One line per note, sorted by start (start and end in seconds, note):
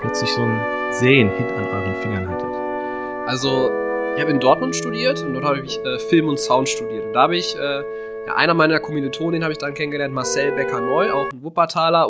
0.00 1.14 B3
0.00 1.12 D4
0.00 0.57 G#4
0.00 1.12 D5
0.58 3.41 F#4
1.12 2.28 A#3
1.12 2.24 C#4
1.12 2.25 E5
2.24 3.42 B3
2.24 3.37 D4
2.24 5.66 D5
3.42 4.52 G#3
3.42 4.51 B3
3.42 4.55 E4
4.51 5.65 E3
4.51 11.30 E4
4.51 5.66 G#4
5.66 10.20 A3
5.66 10.19 A4
5.66 10.18 C#5
10.19 11.31 A#3
10.19 11.31 G4
10.19 10.75 B4
10.75 11.31 C#5